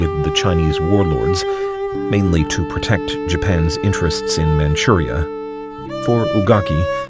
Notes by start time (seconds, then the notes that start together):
0.00 G4
2.37 A4
5.88 D5
6.49 C#5